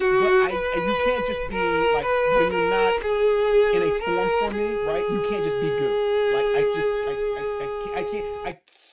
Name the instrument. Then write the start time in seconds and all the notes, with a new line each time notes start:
violin
0.00 F#4
0.49 B4
1.51 A#4
2.02 B4
2.50 A#4
3.02 G#4
4.00 A#4
4.52 G#4